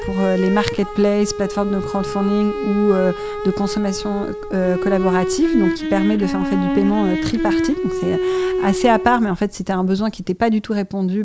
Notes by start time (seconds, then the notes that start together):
0.00 A#4
0.81 G#4
4.62 F#4
5.42 E4
5.79 D#4
6.20 C#4
6.92 D#4
7.36 E4
7.71 F#4